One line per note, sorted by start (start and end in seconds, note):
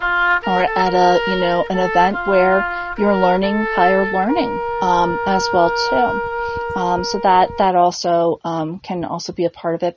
0.00 0.40 F4
0.42 0.63 A#4
0.66 0.85 A4
0.85 1.70 A#4
1.72 2.11 A4
2.11 2.96 F4
2.96 3.39 A#4
3.42 4.27 A4
4.27 7.67 A#4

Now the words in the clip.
or at a, you know, an event where you're learning higher learning, um, as well too. Um, so that, that also, um, can also be a part of it.